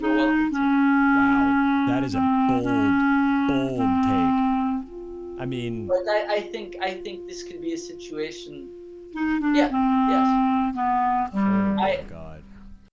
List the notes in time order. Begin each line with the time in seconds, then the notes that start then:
0.00 D#4
0.50 C#4
2.10 C4
2.62 C#4
3.76 C4
4.83 F4
9.13 D#4
9.40 D4
9.69 C4
10.73 B3
11.31 G3